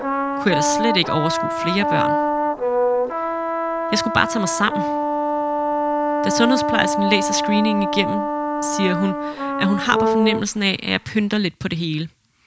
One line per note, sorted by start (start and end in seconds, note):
0.00 0.48 C#4
0.48 1.00 D4
1.06 1.79 E4
1.79 2.57 D4
2.57 3.09 B3
3.09 4.65 E4
4.69 9.36 D4
9.36 9.88 C#4
9.90 10.42 A3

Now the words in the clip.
kunne jeg da slet ikke overskue flere børn. Jeg skulle bare tage mig sammen. Da sundhedsplejersken læser screeningen igennem, siger hun, at hun har på fornemmelsen af, at jeg pynter lidt på det hele.